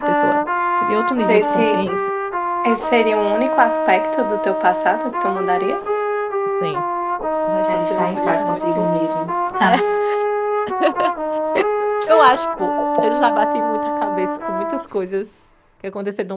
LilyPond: \new Staff \with { instrumentName = "trombone" } { \time 4/4 \tempo 4 = 129 d'4 f'4. dis'8 d'4 | g'4 f'4 dis'2~ | dis'2. f'8 g'8~ | g'8 gis'4 g'4 f'4 dis'8~ |
dis'4. d'4 dis'4. | f'8 fis'8 gis'2 fis'8 f'8 | dis'4 gis'4 a'8 e'8 d'4~ | d'2. e'4 | }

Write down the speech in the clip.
pessoa. Teria outro nível Sei de consciência. Esse seria o único aspecto do teu passado que tu mudaria? Sim. O resto Ela eu está em paz consigo mesmo. Tá. Eu acho, pô, eu já bati muita cabeça com muitas coisas que aconteceram